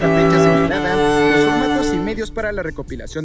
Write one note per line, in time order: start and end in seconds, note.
0.00 0.68 E3
0.00 0.71 C#4
0.00 0.70 G4
0.00 0.70 E5
0.68 2.09 D3
0.68 2.14 D4
0.68 2.11 A4
0.68 2.11 F#5